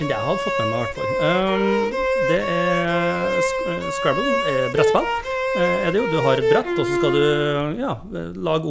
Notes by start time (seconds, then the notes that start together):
0.00 C#5
0.95 C5
1.46 A#4
1.91 C5
2.39 C#5
2.87 C5
3.80 C#5
4.74 A4
4.99 A#4
5.23 C5
5.97 A#4
6.40 A4
6.64 F4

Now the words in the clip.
enn jeg hadde fått med meg, i hvert fall. Um, det er eh, Scrabble, er brettspill. eh, Er det jo. Du har et brett, og så skal du ja, lage